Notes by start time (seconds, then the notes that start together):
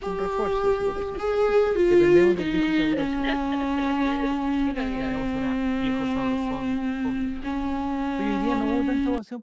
0.01 G4
1.19 G#4
1.75 F4
2.38 D#4
2.96 C#4
4.74 C4
7.43 C#4